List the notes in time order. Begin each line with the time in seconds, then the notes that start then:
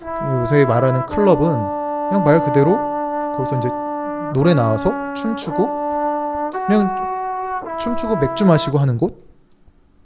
0.00 E4
1.09 D4
4.36 C#4
5.49 D4
6.53 F#4
7.64 E4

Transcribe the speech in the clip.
요새 말하는 클럽은 그냥 말 그대로 거기서 이제 노래 나와서 춤추고 그냥 춤추고 맥주 마시고 하는 곳?